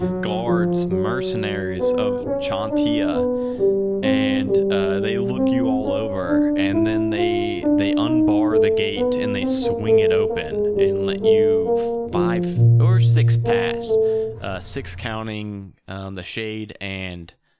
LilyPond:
\new Staff \with { instrumentName = "tuba" } { \time 4/4 \tempo 4 = 134 fis4 f4 fis2 | b4 cis'4 d'4 b4 | g4 c'4 g2 | c'4 cis'4 d'4 e'4 |
f'4 d'4 dis'4 a4 | b4 c'8 ais8 a4 ais8 gis8 | g4 a4 ais4 f4 | ais,2 ais4 a4 | }